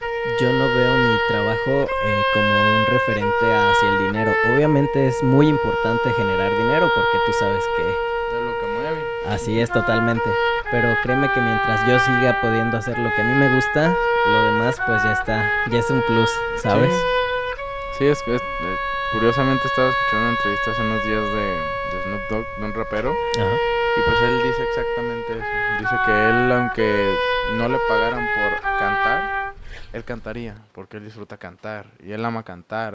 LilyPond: \new Staff \with { instrumentName = "oboe" } { \time 4/4 \tempo 4 = 65 ais'2 c''4. ais'8~ | ais'8 a'8 ais'2.~ | ais'2~ ais'8 f'8 ais'8 gis'8 | g'2 gis'4 ais'4 |
fis'8 gis'8 ais'4 b'4 cis''4~ | cis''1~ | cis''4 ais'2~ ais'8 gis'8 | fis'4 b'4 ais'8 gis'8 g'4 | }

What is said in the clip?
yo no veo mi trabajo eh, como un referente hacia el dinero. Obviamente es muy importante generar dinero porque tú sabes que... Es lo que mueve. Así es, totalmente. Pero créeme que mientras yo siga pudiendo hacer lo que a mí me gusta, lo demás pues ya está, ya es un plus, ¿sabes? Sí, es que curiosamente estaba escuchando una entrevista hace unos días de, de Snoop Dogg, de un rapero. Ajá. Y pues él dice exactamente eso. Dice que él, aunque no le pagaran por cantar, él cantaría, porque él disfruta cantar y él ama cantar.